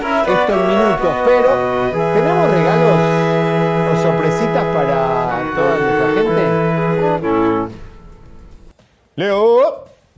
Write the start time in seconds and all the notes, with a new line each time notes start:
0.00 C#4 E4 A#4 E5
0.22 B3 F#4 B4 D5
0.50 A#3 G4 C#5 E5
0.74 F#4
0.98 B3 B4 D#5
1.46 B2
1.92 E3 G#4 E5
5.28 D#3 F#4 F#5
5.55 C#3 A4
5.76 D#3
6.25 E3 E4 B4
6.74 G#4
7.00 D4
7.20 A2 C#4 E4 A4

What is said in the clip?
esto en minutos, pero tenemos regalos o sorpresitas para toda nuestra gente? Leo.